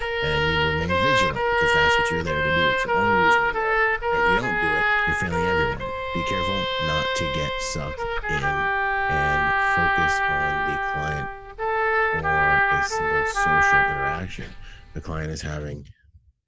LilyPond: \new Staff \with { instrumentName = "oboe" } { \time 4/4 \tempo 4 = 135 ais'2 c''4 ais'4~ | ais'4 c''4. ais'4. | a'4 ais'4 gis'2 | ais'4 c''2.~ |
c''2 ais'8 gis'8 g'4~ | g'1~ | g'2 a'4. g'8~ | g'4 a'4 g'2 | }